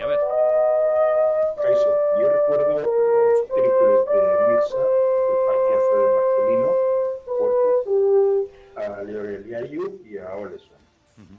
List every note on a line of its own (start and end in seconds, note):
0.00 0.30 D5
0.30 1.56 D#5
1.57 2.82 D5
2.82 3.46 A#4
3.49 4.07 C5
4.07 4.70 D5
4.70 7.23 C5
7.26 7.86 B4
7.86 8.49 G4